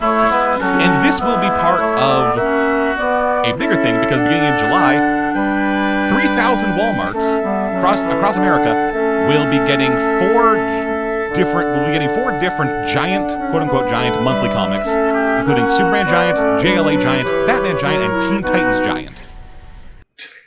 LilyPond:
<<
  \new Staff \with { instrumentName = "flute" } { \time 4/4 \tempo 4 = 101 cis''8 b'8 a'4 b'4 cis''8 d''8 | e''4 d''4 e''4 fis''4~ | fis''4 g''2. | e''2 fis''4 e''4~ |
e''2. fis''4~ | fis''1 | e''2 fis''4 d''4 | b'4 cis''2 b'4 | }
  \new Staff \with { instrumentName = "oboe" } { \time 4/4 e'4 fis'4 e'2 | fis'2 a'2~ | a'4 b'2. | a'1~ |
a'1~ | a'2. b'4~ | b'4 a'8 g'8 fis'2 | b'2 ais'4 fis'4 | }
  \new Staff \with { instrumentName = "clarinet" } { \time 4/4 a8 b8 cis'4 b4 a8 b8 | cis'4 b4 e'4 d'4~ | d'1 | cis'8 b8 cis'4 d'4 cis'4~ |
cis'2. d'4~ | d'1~ | d'4 cis'2 b8 cis'8 | d'4 g'4 fis'8 e'8 dis'4 | }
  \new Staff \with { instrumentName = "bassoon" } { \time 4/4 a8 gis8 fis4 gis4 a4 | ais4 b4 cis'4 d'4 | d4 g2. | a8 g8 fis8 e8 d4 a4~ |
a2. d4~ | d2 d'8 cis'8 b8 a8 | g4 a4 ais4 b8 a8 | g8 fis8 e4 fis4 b,4 | }
>>